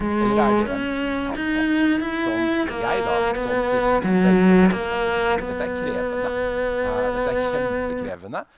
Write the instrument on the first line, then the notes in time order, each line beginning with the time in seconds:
cello
0.00 G#3
0.66 C#4
1.35 D#4
2.00 E4
2.69 A#3
3.35 B3
4.03 F#3
4.72 A#3
5.39 B3